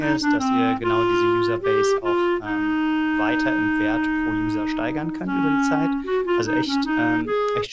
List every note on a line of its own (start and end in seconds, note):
0.00 0.19 D#4
0.20 0.38 D4
0.38 0.79 C4
0.81 1.60 F4
1.60 2.01 G4
2.01 2.41 F4
2.42 5.24 D#4
5.24 6.04 C#4
6.04 6.24 F#4
6.24 6.44 F4
6.44 6.64 D#4
6.65 6.83 C#4
6.83 7.24 D#4
7.24 7.64 G#4